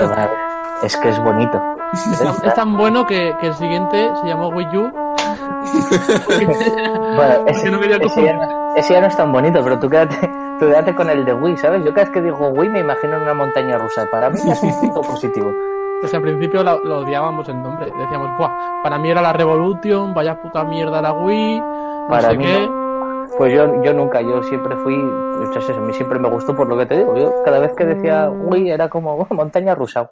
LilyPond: \new Staff \with { instrumentName = "trombone" } { \time 4/4 \tempo 4 = 67 e'4 d'4 e'4 f'8 e'8 | d'4 e'8 d'8 cis'4 a4~ | a4 d'2 cis'4~ | cis'2 a'2 |
d'4 g'2 f'8 e'8 | f'2 e'4 d'4~ | d'4 c'4 b4 c'4~ | c'2 b4 g4 | }